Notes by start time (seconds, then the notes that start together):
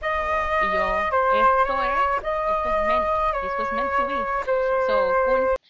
0.01 D#5
1.11 C5
1.64 C#5
2.22 D#5
3.32 C#5
4.46 C5